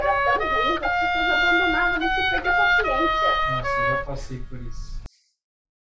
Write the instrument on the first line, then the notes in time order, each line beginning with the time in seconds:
oboe
0.00 C#5
0.39 D#5
0.82 F5
2.00 F#5
2.43 F5
2.83 D#5
3.63 C#5